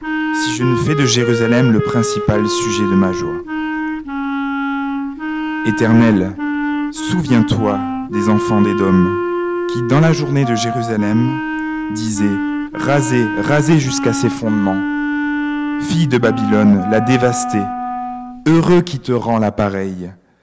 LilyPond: \new Staff \with { instrumentName = "clarinet" } { \time 4/4 \tempo 4 = 104 dis'4 f'8 gis'8 ais'4 gis'4 | f'2 dis'4 cis'4~ | cis'4 dis'2 d'4 | dis'8 d'8 c'4 f'2~ |
f'2 ais4 dis'4~ | dis'4 d'4 dis'2 | cis'4 d'2. | c'4 b2. | }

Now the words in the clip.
si je ne fais de Jérusalem le principal sujet de ma joie. Éternel, souviens-toi des enfants d'Édom, qui, dans la journée de Jérusalem, disaient Rasez, rasez jusqu'à ses fondements. Fille de Babylone, la dévastée, heureux qui te rend l'appareil,